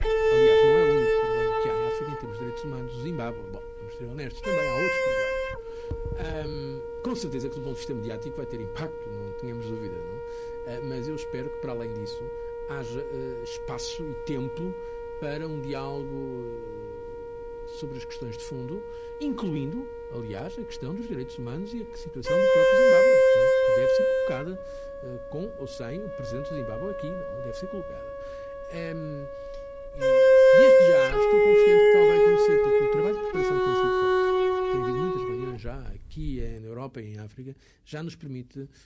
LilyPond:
\new Staff \with { instrumentName = "violin" } { \time 4/4 \tempo 4 = 54 a'2 ais'2 | c''4 ais'2.~ | ais'1~ | ais'1~ |
ais'1 | c''2 cis''2~ | cis''2. c''4 | gis'2 fis'2 | }